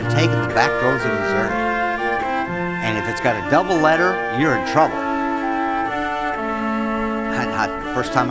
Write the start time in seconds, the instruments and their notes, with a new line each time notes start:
0.00 double bass A#2, cello D4, trumpet F4, flute A#4
0.47 double bass A#3, cello F4, trumpet A#4, flute D5
0.99 double bass A3, cello G4, flute E5
1.22 double bass G3
1.47 double bass A3, cello F4, trumpet C5, flute F5
1.96 double bass A#3, trumpet D5, flute G5
2.21 double bass C4, cello E4, trumpet C5
2.45 double bass F3, cello F4, flute A5
2.93 double bass F4
3.19 double bass E4
3.42 double bass D4, trumpet D5
3.71 double bass C4
3.92 double bass A#3, flute G5
4.40 double bass C4, cello E4, trumpet C5
4.65 trumpet A#4
4.88 double bass C#4, trumpet A4, flute A5
5.41 flute G5
5.85 cello D4, double bass D4, flute F#5
6.35 double bass A3, cello C#4, flute E5
7.82 cello D4, double bass D4, flute F#5
8.03 double bass C#4, cello E4, flute E5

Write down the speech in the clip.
of taking the back roads of Missouri? And if it's got a double letter, you're in trouble. I, first time